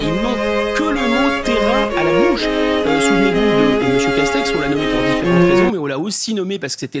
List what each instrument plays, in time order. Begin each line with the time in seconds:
0.00 cello G#3, viola G#4, violin C5 D#5
0.94 cello C#4, violin C#5 F5
1.42 cello G#3, violin C5 D#5
1.89 cello A#3, viola F4, violin A#4 C#5
2.37 cello C4, viola D#4, violin G#4 D#5
2.83 viola C#4, cello C#4, violin F5
3.31 cello G#3, viola C4, violin D#5
3.79 viola C#4, cello C#4, violin F5
4.75 cello C4, viola D#4, violin D#5
5.23 cello F3, viola F4, violin C#5
5.46 cello F#3, violin A#4